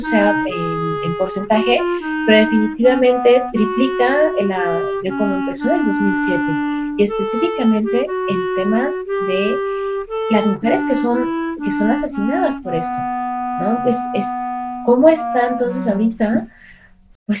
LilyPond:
\new Staff \with { instrumentName = "clarinet" } { \time 4/4 \tempo 4 = 119 dis'4 gis'2 fis'8 f'8 | dis'4. cis'8 b4 fis'4~ | fis'4 g'4 cis'4 d'4~ | d'2 a'4. g'8 |
fis'2 g'2 | a'4 d'4 e'4 d'4 | cis'4 b2.~ | b2 ais4 fis4 | }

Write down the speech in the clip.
sea en, en porcentaje, pero definitivamente triplica la, de cómo empezó en el 2007 y específicamente en temas de las mujeres que son, que son asesinadas por esto, ¿no? Es, es, ¿Cómo está entonces ahorita? Pues